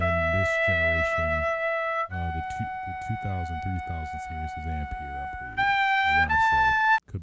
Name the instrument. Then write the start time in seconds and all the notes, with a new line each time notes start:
trumpet
0.00 E5
2.09 F#5
5.57 G5
6.29 A5